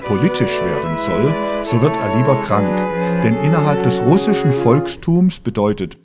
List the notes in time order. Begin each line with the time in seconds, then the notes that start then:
0.00 B3 F#4 B4 D5
0.45 A3
0.83 G#3 E4 E5
1.24 D5
1.65 A3 A4 C#5
2.09 G#3
2.48 F#3 D4 G#4 B4
2.89 F3 C#4
3.29 F#3 A4
3.72 F#4
4.13 C#3 G#4
4.54 F4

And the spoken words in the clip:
politisch werden soll, so wird er lieber krank, denn innerhalb des russischen Volkstums bedeutet